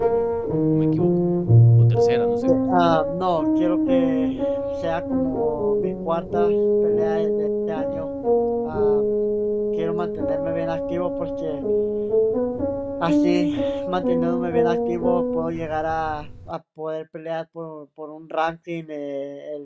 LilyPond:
\new Staff \with { instrumentName = "tuba" } { \time 4/4 \tempo 4 = 124 ais4 dis4 f4 ais,4 | ais4 c'4 cis'4 dis'4 | c'4 cis'4. c'8 ais8 gis8 | fis4 gis2. |
cis'4 ais4 gis2~ | gis4 cis'2. | gis4 a8 b8 cis'4 d'4 | cis'4 b4 ais4 b4 | }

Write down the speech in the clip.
O, o me equivoco. O tercera, no sé. Ah, no, quiero que sea como mi cuarta Uh, pelea de de este mm, año. Ah, quiero mantenerme bien activo porque así, manteniéndome bien activo, puedo llegar a, a poder pelear por, por un ranking eh, el